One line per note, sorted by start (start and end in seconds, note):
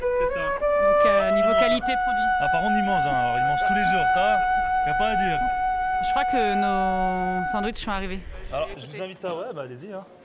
0.00 0.29 B4
0.29 0.59 C#5
0.60 1.18 D5
1.18 1.78 E5
1.80 7.74 F#5